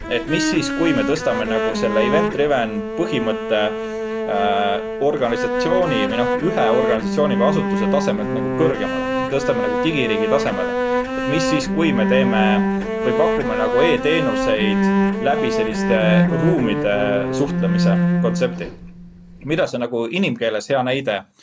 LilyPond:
\new Staff \with { instrumentName = "cello" } { \time 4/4 \tempo 4 = 103 e'8 dis'8 cis'4 b8 a8 gis4 | a1~ | a4 b4 c'8 b8 a4 | g2 c4 c'4 |
b4 a4 b4 c'4 | g2 a4 b4 | c'4 g4 a4 g8 f8 | e8 d8 c4 f2 | }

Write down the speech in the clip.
et mis siis, kui me tõstame nagu selle event driven põhimõtte äh, organisatsiooni või noh, ühe organisatsiooni või asutuse tasemelt nagu kõrgemale, tõstame nagu digiriigi tasemele. et mis siis, kui me teeme või pakume nagu e-teenuseid läbi selliste ruumide suhtlemise kontsepti mida see nagu inimkeeles hea näide